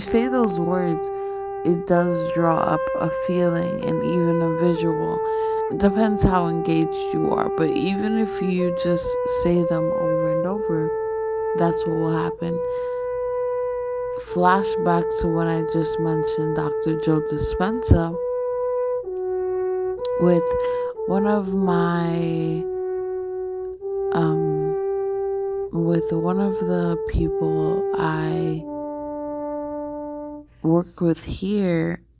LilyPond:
\new Staff \with { instrumentName = "horn" } { \time 4/4 \tempo 4 = 63 g'2 c''2 | b'4 a'4 g'2~ | g'4 c''8 b'8 c''4 a'4~ | a'4 b'2 a'4~ |
a'2. b'4 | fis'4 b'4 a'8 g'8 fis'4~ | fis'4 g'2 a'4~ | a'8 g'4 fis'8 d'2 | }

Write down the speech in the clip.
say those words it does draw up a feeling and even a visual. It depends how engaged you are but even if you just say them over and over that's what will happen. Flashback to when i just mentioned dr joe dispenza with one of my um with one of the people I work with here,